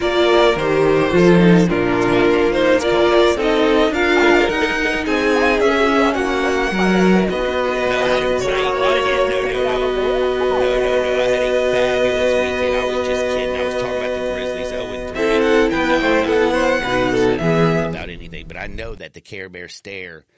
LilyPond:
<<
  \new Staff \with { instrumentName = "violin" } { \time 4/4 \tempo 4 = 107 d''4 c''2 ais'4~ | ais'8 c''8 d''4 dis''4 f''4 | fis''4 gis''4 e''4 fis''4~ | fis''4 dis''2 cis''4~ |
cis''4 dis''2.~ | dis''1~ | dis''2. e''8 fis''8 | g''4 fis''2 e''4 | }
  \new Staff \with { instrumentName = "violin" } { \time 4/4 ais'2 a'4 f'4~ | f'4 ais'4 a'4 ais'4~ | ais'4 gis'2 fis'4 | ais'4 b'2 cis''4~ |
cis''4 b'2.~ | b'1~ | b'2. a'4 | b'8 c''8 a'8 c''8 b'8 a'8 gis'4 | }
  \new Staff \with { instrumentName = "viola" } { \time 4/4 f'4 g'4 f'8 dis'8 d'4~ | d'8 dis'8 f'4 dis'4 f'4 | dis'2 cis'2 | fis'1~ |
fis'1~ | fis'1~ | fis'2. e'4~ | e'2 dis'4 b4 | }
  \new Staff \with { instrumentName = "cello" } { \time 4/4 ais4 dis4 f4 ais,4 | ais2 c'4 d'4 | dis'4 c'4 cis'4 ais4 | fis4 b2 ais4~ |
ais4 b2.~ | b1~ | b2. c'4 | b8 a8 b4 b,4 e4 | }
>>